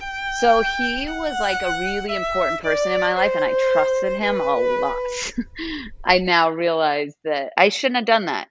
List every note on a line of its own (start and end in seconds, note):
0.00 1.05 G5
1.07 2.08 F#5
2.08 2.60 E5
2.63 3.16 D5
3.16 4.20 C5
4.20 5.25 B4